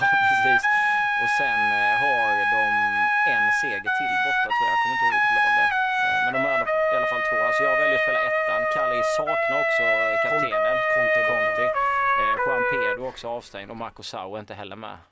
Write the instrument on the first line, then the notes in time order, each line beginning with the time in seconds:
trumpet
0.00 G5
0.62 G#5
3.85 F#5
4.49 A#5
5.11 G#5
5.71 F#5
6.33 E5
6.66 D#5
9.26 E5
10.51 D#5
11.74 C#5
12.37 B4